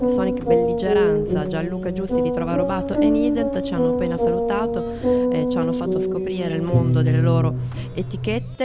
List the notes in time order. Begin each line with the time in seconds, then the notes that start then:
0.00 B3
0.45 A#3
0.84 G#3
1.29 F#3
2.09 B3
2.52 C#4
2.94 D4
3.35 C#4
3.76 B3
4.18 A#3
5.02 B3
5.84 F#3
6.72 B2